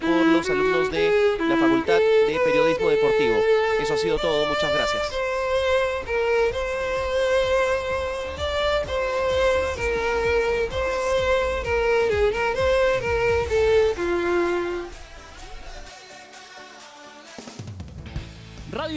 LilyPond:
\new Staff \with { instrumentName = "violin" } { \time 4/4 \tempo 4 = 129 e'4 fis'4 gis'4 e'4 | a'4 b'4 a'2~ | a'4 d''2 c''4~ | c''4 ais'4 c''2~ |
c''2 d''4 c''4~ | c''4 ais'2 c''4~ | c''4 ais'4 gis'8 ais'8 c''4 | ais'4 a'4 f'2 | }